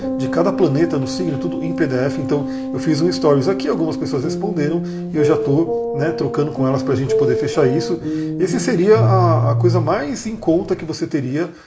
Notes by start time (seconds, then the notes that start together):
0.00 C4
4.22 F3
5.15 A3
5.65 A#3
6.55 C4
7.07 A3
7.52 A#3
8.01 D#3
8.46 F3
8.94 A#2